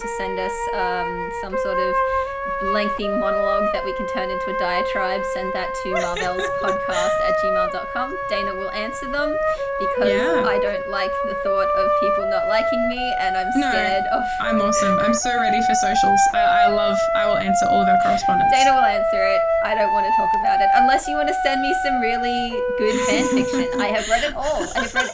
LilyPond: \new Staff \with { instrumentName = "flute" } { \time 4/4 \tempo 4 = 80 ais'2 c''4 cis''4 | dis''4 c''2.~ | c''16 cis''4 dis''4 cis''4.~ cis''16~ | cis''16 dis''8 cis''8 b'4 cis''4 d''8.~ |
d''16 e''4 fis''2 d''8.~ | d''16 fis''4 g''8 f''8 e''4 f''8.~ | f''16 g''4 e''4 a''4 g''8. | fis''2 b'2 | }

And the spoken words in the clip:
to send us um, some sort of lengthy monologue that we can turn into a diatribe, send that to Marvel's podcast at gmail.com. Dana will answer them because yeah. I don't like the thought of people not liking me and I'm scared no, of. I'm awesome. I'm so ready for socials. I, I love, I will answer all of our correspondence. Dana will answer it. I don't want to talk about it unless you want to send me some really good fan fiction. I have read it all. I have read